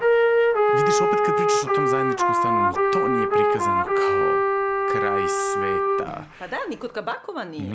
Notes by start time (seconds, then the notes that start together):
0.00 A#4
0.55 G#4
1.66 G4
2.18 F4
2.75 G4
3.30 G#4
3.58 F4
3.86 G4